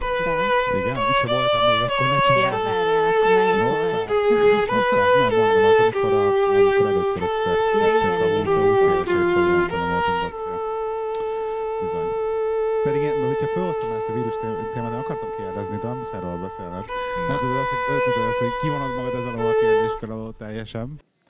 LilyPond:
\new Staff \with { instrumentName = "violin" } { \time 4/4 \tempo 4 = 96 b'4. cis''8 d''4 cis''4 | a'2~ a'8 gis'4 b'8~ | b'8 a'4 g'2 a'8~ | a'4. g'4 f'4 ais'8~ |
ais'8 a'2.~ a'8~ | a'1~ | a'2. b'4~ | b'2. a'4 | }